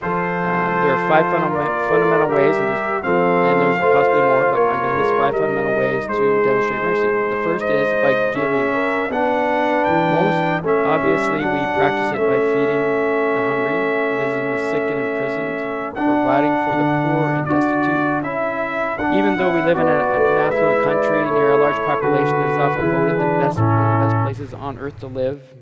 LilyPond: <<
  \new Staff \with { instrumentName = "trumpet" } { \time 4/4 \tempo 4 = 79 c''2 d''4 e''4 | f''2 cis''4 dis''4 | c''2 dis''4 e''4 | fis''4 g''4 e''4 fis''4 |
e''1~ | e''4 fis''2 d''4 | e''4 fis''4 d''4 e''8 d''8 | cis''4 b'2 a'4 | }
  \new Staff \with { instrumentName = "horn" } { \time 4/4 a'2 ais'2 | a'4 c''4 ais'2 | gis'2 c''4 gis'8 ais'8 | b'2 a'2~ |
a'1~ | a'1~ | a'2 b'2 | a'2 gis'4 e'4 | }
  \new Staff \with { instrumentName = "trombone" } { \time 4/4 f'2. g'4 | c'4 f'2 dis'4~ | dis'2. cis'4 | d'2 cis'4 d'4 |
cis'1~ | cis'4 d'2 fis'4 | e'4 d'8 e'8 fis'4 e'4~ | e'4 fis'4 e'8 d'8 cis'4 | }
  \new Staff \with { instrumentName = "tuba" } { \time 4/4 f2 ais8 a8 g4 | f4 a4 ais8 gis8 g4 | gis2. cis'4 | b4 e4 a8 g8 fis8 g8 |
a1~ | a4 d'4 d4 d'4 | cis'4 d'8 cis'8 b8 a8 gis4 | a4 d4 e4 a,4 | }
>>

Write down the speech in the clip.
Um, there are five fundamental ways, and there's, and there's possibly more, but I'm going to list five fundamental ways to demonstrate mercy. The first is by giving. Most obviously, we practice it by feeding the hungry, visiting the sick and imprisoned, providing for the poor and destitute. Even though we live in a, an affluent country near a large population that is often voted the best, one of the best places on earth to live